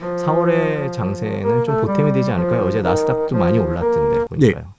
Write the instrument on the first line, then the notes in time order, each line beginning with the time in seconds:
bassoon
0.00 F3
1.42 A#3
1.66 A3
1.86 G3
2.36 F3
2.82 D#3
3.32 F3
3.79 A#3